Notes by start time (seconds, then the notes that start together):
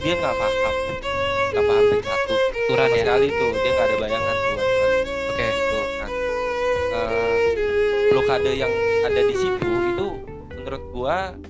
0.00 C5
1.02 C#5
1.52 G#4
2.03 C#5
2.26 C5
2.53 A#4
3.03 G#4
3.28 A#4
3.52 C5
4.08 C#5
4.56 C5
5.04 C#5
6.06 B4
7.08 A#4
7.56 G#4
8.59 A#4
9.08 G#4
9.34 F#4
9.60 F4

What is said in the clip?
dia nggak paham nggak paham ring satu Aturan sama ya. sekali tuh dia nggak ada bayangan tuh aturannya Oke. gitu. Nah, eh, blokade yang ada di situ itu menurut gua